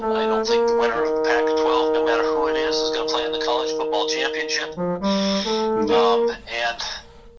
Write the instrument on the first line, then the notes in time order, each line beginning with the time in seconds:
bassoon
0.00 A3
0.46 A#3
0.93 D#3
4.76 F3
5.00 G3
5.43 A3
5.87 A#3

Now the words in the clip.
I don't think the winner of the Pac 12, no matter who it is, is going to play in the college football championship. No. Um, and